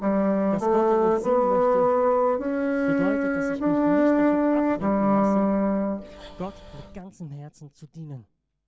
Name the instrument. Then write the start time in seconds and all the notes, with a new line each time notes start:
bassoon
0.00 G3
0.59 A3
1.23 B3
2.38 C#4
3.59 D4
4.79 G3